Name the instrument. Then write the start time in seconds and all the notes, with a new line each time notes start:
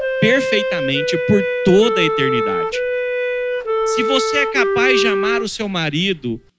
clarinet
0.00 C5
0.93 B4
1.81 A4
2.72 B4
3.64 A4
4.54 G4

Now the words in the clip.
perfeitamente por toda a eternidade. Se você é capaz de amar o seu marido